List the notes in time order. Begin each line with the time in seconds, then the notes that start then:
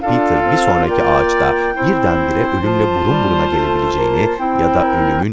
0.00 D4 F4 A4 F5
0.43 C4
0.86 A#3 D5 G5
1.74 C4 E4 C5
2.60 F3 F4 A5
3.08 G3
3.50 A3
3.95 A#3
4.37 C4 E4 G5
4.78 A#4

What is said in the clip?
Peter bir sonraki ağaçta birdenbire ölümle burun buruna gelebileceğini ya da ölümün